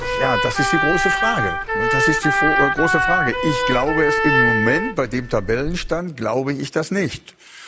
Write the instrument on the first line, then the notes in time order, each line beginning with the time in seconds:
oboe
0.00 B4
0.54 G4
1.68 A4
2.22 G4
2.76 F#4
3.31 B4
3.86 A4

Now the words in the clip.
Ja, das ist die große Frage. Das ist die äh, große Frage. Ich glaube es im Moment bei dem Tabellenstand, glaube ich das nicht.